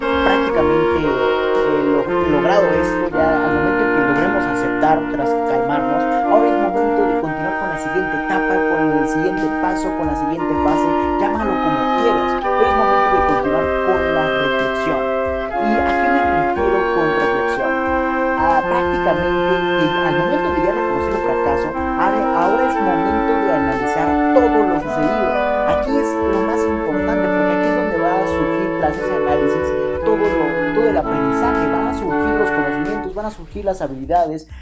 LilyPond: <<
  \new Staff \with { instrumentName = "flute" } { \time 4/4 \tempo 4 = 58 cis''4 c''2 ais'4~ | ais'4 f''2 g''4~ | g''4. gis''8 ais''4 gis''4 | g''4 dis''4 e''4 f''4 |
g''2 a''2~ | a''4 g''2 fis''4 | e''8 d''8 cis''4 d''4 cis''4 | b'2 a'2 | }
  \new Staff \with { instrumentName = "oboe" } { \time 4/4 c''8 ais'4. a'4 f'4~ | f'4 ais'2.~ | ais'2. dis''4 | d''4 c''2 gis'4 |
cis''4 c''2.~ | c''4. ais'8 a'2 | b'4 a'2.~ | a'4 gis'4 e'4 fis'4 | }
  \new Staff \with { instrumentName = "clarinet" } { \time 4/4 cis'8 f'8 fis'4 f'8 dis'8 d'4~ | d'4. dis'8 f'8 d'8 dis'4~ | dis'2 f'4 dis'8 f'8 | g'2. f'4~ |
f'4 e'4 f'2~ | f'4 e'2 d'4 | b4 e'4 d'4 e'4 | fis'4 e'8 d'8 cis'4 d'4 | }
  \new Staff \with { instrumentName = "bassoon" } { \time 4/4 ais4 dis4 f4 ais,4~ | ais,4 ais8 c'8 d'8 ais8 dis'4 | dis4 dis'4 d'4 c'4 | b4 c'2 cis'4 |
ais4 c'4 f2 | a8 ais8 c'4 cis'4 d'4 | gis4 a4 fis4 e4 | d4 e4 a,4 d4 | }
>>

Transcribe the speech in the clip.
prácticamente eh, logrado esto, ya al momento en que logremos aceptar tras calmarnos, ahora es momento de continuar con la siguiente etapa, con el siguiente paso, con la siguiente fase, llámalo como quieras, pero es momento de continuar con la reflexión. ¿Y a qué me refiero con reflexión? prácticamente que al momento de ya reconocer el fracaso, ahora es momento de analizar todo lo sucedido. Aquí es lo más importante porque aquí es donde va a surgir tras ese análisis todo, lo, todo el aprendizaje, van a surgir los conocimientos, van a surgir las habilidades,